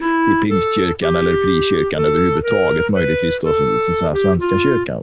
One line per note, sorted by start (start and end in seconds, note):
0.00 0.47 E4
0.47 0.96 A4
1.00 1.94 G4
1.94 2.42 A4
2.42 2.91 A#4
2.92 3.41 B4
3.43 4.12 A4
4.12 4.36 G4
4.38 4.86 F4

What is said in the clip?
i pingstkyrkan eller frikyrkan överhuvudtaget. Möjligtvis då så, så, så här, svenska kyrkan.